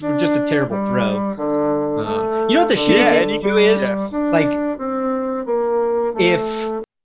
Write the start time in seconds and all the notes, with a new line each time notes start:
0.01 D4
0.69 G3
1.36 D3
2.04 A3
2.74 D3
3.41 G3
4.10 D4
4.78 C4
5.45 A#3
6.13 A3